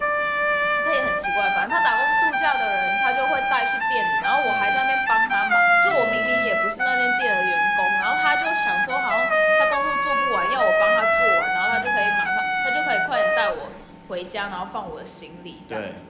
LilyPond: \new Staff \with { instrumentName = "trumpet" } { \time 4/4 \tempo 4 = 142 d''2. g''4 | a''4. g''2~ g''8~ | g''4 a''4 g''2 | a''8 g''8 f''4 e''2 |
fis''4 gis''2 fis''4 | gis''4 fis''8 e''8 dis''4 cis''4~ | cis''4 dis''4 e''4 fis''4 | gis''4 fis''2 dis''4 | }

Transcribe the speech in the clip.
他也很奇怪，反正他打工度假的人，他就会带去店里，然后我还在那边帮他忙。就我明明也不是那间店的员工，然后他就想说，好像他工作做不完，要我帮他做完，然后他就可以马上，他就可以快点带我回家，然后放我的行李这样子。